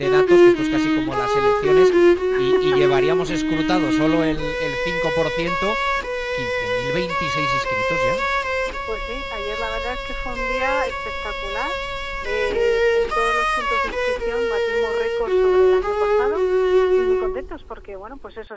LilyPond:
\new Staff \with { instrumentName = "viola" } { \time 4/4 \tempo 4 = 110 fis'8 f'8 dis'4 gis'4 fis'8 f'8 | fis'2 dis'2 | b'2 cis''4 b'4~ | b'4 cis''4 c''4 cis''8 c''8 |
cis''2. c''4 | cis''2~ cis''8 b'8 ais'4 | dis''4 cis''8 b'8 ais'2 | fis'4 gis'4 fis'2 | }